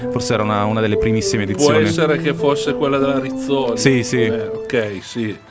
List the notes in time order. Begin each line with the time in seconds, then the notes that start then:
0.00 B3
0.91 A3
1.20 G3
1.45 F#3
1.79 E3
2.38 A3
2.65 B3
2.99 C4
3.58 B3
4.14 A3